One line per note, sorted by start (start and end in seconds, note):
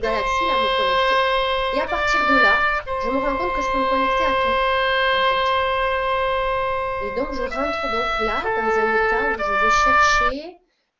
0.03 1.87 C5
1.87 2.81 D5
2.86 7.50 C5
7.50 8.44 E5
8.44 9.37 A4
9.38 10.32 D5